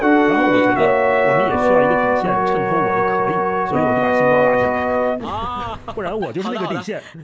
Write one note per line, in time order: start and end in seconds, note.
0.00 0.75 D4
0.00 5.20 F#4
0.00 0.37 A4
0.00 0.75 F#5
0.37 0.74 B4
0.75 1.50 A#3
0.75 1.50 C#5
0.75 1.49 E5
1.50 2.21 B3
1.50 2.24 B4
1.50 2.24 D5
2.21 3.69 F#3
2.21 3.70 A#4
2.21 3.73 C#5
3.70 5.21 B3
3.70 5.18 B4
3.70 5.21 D#5